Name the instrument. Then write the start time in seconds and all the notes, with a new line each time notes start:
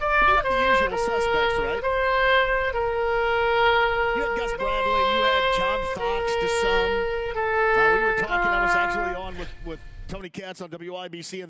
oboe
0.00 D5
0.43 C5
0.91 A#4
1.82 C5
2.73 A#4
4.58 C5
5.99 A#4
7.34 A4
8.29 F4